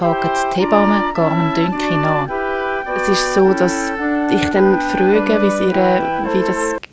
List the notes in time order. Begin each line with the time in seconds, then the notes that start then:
0.00 E4 G4 C5 G5
0.56 D4 F4 D5 A#5
1.13 C#4 E4 E5 A5
1.70 D4 F#4 D5
2.27 E4 G4 B4 G5
2.84 B3 F#4 D5
3.42 C#4 E4 A4
3.96 D4 F#5
4.54 B3 B4 G5
5.13 G3 D5
5.69 E3 E4 G5
6.21 A3 A4 C5